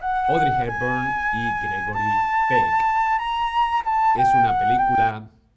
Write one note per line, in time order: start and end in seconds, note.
0.00 0.64 F#5
0.66 1.93 G#5
1.93 3.18 A5
3.18 3.82 A#5
3.85 4.17 A5
4.17 4.47 G5
4.47 4.78 F#5
4.78 5.10 G5